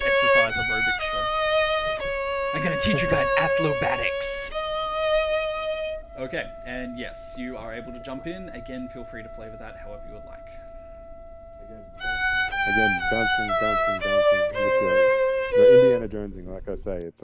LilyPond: \new Staff \with { instrumentName = "violin" } { \time 4/4 \tempo 4 = 120 cis''4 fis''4 dis''2 | cis''1~ | cis''4 dis''2. | e''1~ |
e''1~ | e''1 | fis''4 g''4 fis''4 e''4 | d''4 c''2 b'4 | }